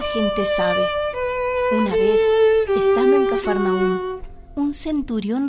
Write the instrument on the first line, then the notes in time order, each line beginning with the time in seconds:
violin
0.00 D5
1.13 B4
1.91 A4
2.67 G4
3.43 F#4